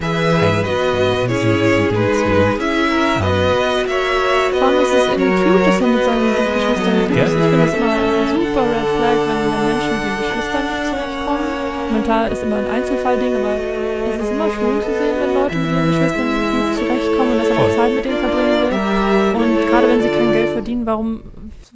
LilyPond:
<<
  \new Staff \with { instrumentName = "violin" } { \time 4/4 \tempo 4 = 93 e''4 dis''4 cis''4 b'4 | e''4 dis''4 e''4 dis''4 | cis''4 dis''2 e''4~ | e''4 fis''2.~ |
fis''2. dis''4~ | dis''1 | e''2 cis''2 | d''4 e''4 cis''4 d''4 | }
  \new Staff \with { instrumentName = "violin" } { \time 4/4 b'2 gis'2~ | gis'8 ais'8 b'4 cis''4 b'4 | ais'4 b'4. a'8 gis'4 | a'1~ |
a'4 cis''2 b'4~ | b'1~ | b'2 a'2 | f'4 ais'4 a'2 | }
  \new Staff \with { instrumentName = "viola" } { \time 4/4 gis'4 fis'4 e'4 dis'4 | e'4 fis'2.~ | fis'2 b4. e'8 | cis'4 d'2.~ |
d'4 cis'2 fis'4~ | fis'2 gis'4 a'8 fis'8 | e'1 | d'4 g'4 e'4 f'4 | }
  \new Staff \with { instrumentName = "cello" } { \time 4/4 e4 b4 cis'4 gis4 | cis'4 b4 ais4 b4 | fis4 b8 a8 gis8 fis8 e4 | a4 d2. |
d'4 ais2 b4~ | b4 a4 gis4 b4 | e4 gis4 a2 | ais4 g4 a4 d4 | }
>>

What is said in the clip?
kein, kein riesen, riesen Ding zwingend. Ähm, Vor allem ist es irgendwie cute, dass er mit seinen Geschwistern gut Gell? ist. Ich finde das immer super Red Flag, wenn, wenn Menschen mit ihren Geschwistern nicht zurechtkommen. Ich meine, klar, ist immer ein Einzelfallding, aber es ist immer schön zu sehen, wenn Leute mit ihren Geschwistern gut zurechtkommen und dass er Voll. noch Zeit mit denen verbringen will. Und gerade wenn sie kein Geld verdienen, warum,